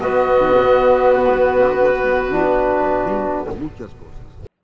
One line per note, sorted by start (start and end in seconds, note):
0.00 3.47 B3
0.00 2.31 B3
0.00 3.47 F#4
0.00 1.15 D#5
1.15 3.45 B4
2.31 3.46 D4